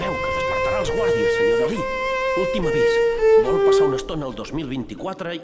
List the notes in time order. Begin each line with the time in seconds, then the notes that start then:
0.00 C5
0.85 A#4
1.75 C5
2.62 A#4
3.18 A4
3.45 G4